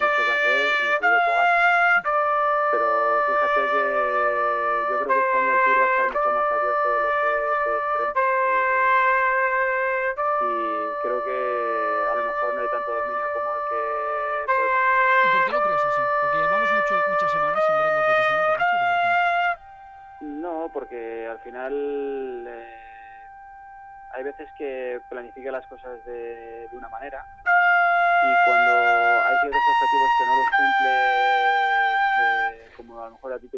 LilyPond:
\new Staff \with { instrumentName = "trumpet" } { \time 4/4 \tempo 4 = 59 d''4 f''4 d''2~ | d''4 c''4 d''2 | c''2 d''2~ | d''2~ d''16 c''4 d''8.~ |
d''4~ d''16 dis''4 f''4 g''8.~ | g''1~ | g''2. f''4~ | f''4 ais''4 g''2 | }